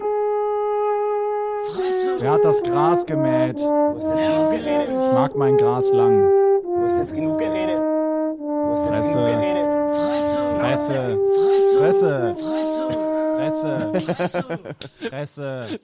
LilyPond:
\new Staff \with { instrumentName = "horn" } { \time 4/4 \tempo 4 = 136 gis'1 | fis'4 gis'4 f'4 dis'4 | d'4 dis'4. d'8 c'4 | gis'4 g'2 f'4 |
dis'2. d'4~ | d'1~ | d'4 g'2~ g'8 f'8 | dis'1 | }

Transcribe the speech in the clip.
Fresse! Wer hat das Gras gemäht? Du hast jetzt genug geredet. Ich mag mein Gras lang. Du hast jetzt genug geredet. Du hast jetzt Fresse. genug geredet. Fresse! Fresse. Fresse! Fresse. Fresse! Fresse. Fresse.